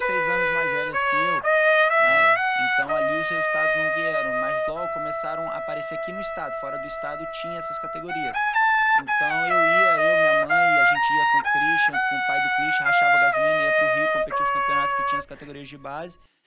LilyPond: \new Staff \with { instrumentName = "trumpet" } { \time 4/4 \tempo 4 = 126 b'2 cis''4 dis''4 | e''4 fis''4 dis''2~ | dis''2 e''2~ | e''1~ |
e''4 fis''8 gis''8 a''4 gis''8 fis''8 | e''4 dis''4 f''4 ais''4 | gis''4 fis''2 f''4 | dis''2 cis''2 | }